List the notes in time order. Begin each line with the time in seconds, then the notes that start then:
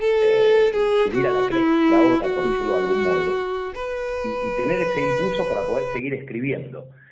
0.00 A4
0.73 G#4
1.14 F#4
1.51 E4
2.23 F#4
3.75 B4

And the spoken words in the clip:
eh, subir a la cresta de la obra, por decirlo de algún modo, y, tener ese impulso para poder seguir escribiendo.